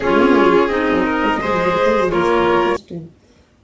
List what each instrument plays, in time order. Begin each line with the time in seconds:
0.00 double bass C#4, clarinet F4, violin G#4, flute C#5
0.67 double bass C4, clarinet D#4, flute D#5
1.04 violin A#4
1.41 double bass G#3, clarinet G#4, violin C5
2.08 double bass A#3, clarinet F4, violin A#4, flute C#5